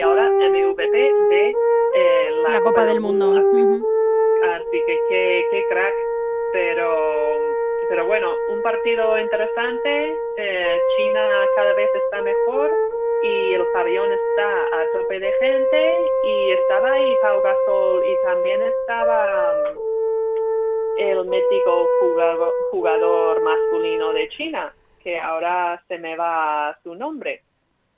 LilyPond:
\new Staff \with { instrumentName = "horn" } { \time 4/4 \tempo 4 = 79 g'4 gis'4 ais'8 c''8 ais'4 | g'4 a'4 ais'2~ | ais'1~ | ais'2 c''2 |
ais'8 a'8 ais'2. | c''1~ | c''4 d''4 a'2 | b'2 a'2 | }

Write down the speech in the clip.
ahora MVP de eh, la, Copa, del, Mundo. Así, que qué, crack, pero pero bueno, un partido interesante. Eh, China cada vez está mejor y el pabellón está a tope de gente y estaba ahí Pau Gasol y también estaba um, el mítico jugador, jugador masculino de China, que ahora se me va su nombre.